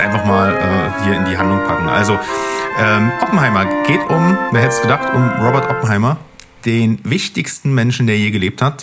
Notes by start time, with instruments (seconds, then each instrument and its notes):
0.00 bassoon G#3, trombone D#4, trumpet C5 G#5
0.25 bassoon A#3, trumpet C#5
0.44 bassoon C4, trombone G#4, trumpet D#5
0.70 trombone F#4
0.88 bassoon C#4, trombone E4, trumpet C#5
1.15 trumpet B4
1.36 bassoon D4, trombone F4, trumpet A#4 A#5
1.83 bassoon D#4, trombone F#4
2.26 bassoon E4, trombone G4, trumpet C5
2.68 trombone F4, bassoon F4, trumpet A5
3.15 bassoon E4
3.62 bassoon D4, trumpet D5 A#5
4.07 bassoon C4, trumpet A4 A5
4.51 bassoon A#3, trumpet D5 G5
4.97 bassoon C4, trombone E4, trumpet C5
5.19 trumpet F5
5.43 bassoon F3, trombone A4